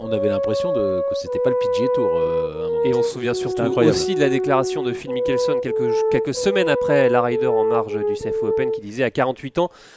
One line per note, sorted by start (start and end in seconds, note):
0.00 1.25 C#5
1.25 2.51 B4
2.52 3.13 A#4
3.13 5.02 F#4
5.05 5.64 B4
5.64 6.28 A4
6.33 7.27 B4
7.27 7.87 A4
7.87 8.18 G#4
8.20 8.83 A4